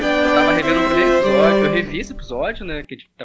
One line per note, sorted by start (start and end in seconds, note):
0.00 0.59 B3
0.00 0.61 D4
0.00 0.61 D5
0.00 0.61 G5
0.59 1.20 C4
0.59 0.91 E4
0.59 1.84 C5
0.59 1.23 E5
0.91 1.21 F4
1.21 1.84 G3
1.21 1.82 G4
1.21 1.85 D5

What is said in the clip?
eu tava revendo o primeiro episódio, eu revi esse episódio, né, que a gente tá